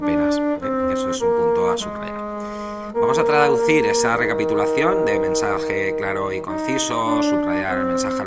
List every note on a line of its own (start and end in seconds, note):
0.00 0.59 D4
0.60 1.19 C4
1.19 1.78 A#3
1.79 2.93 G#3
2.93 4.11 A#3
4.12 6.47 D#3
6.47 7.05 D#4
7.05 7.64 D4
7.68 8.24 C4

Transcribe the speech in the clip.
penas. Eso es un punto a subrayar. Vamos a traducir esa recapitulación de mensaje claro y conciso, subrayar el mensaje a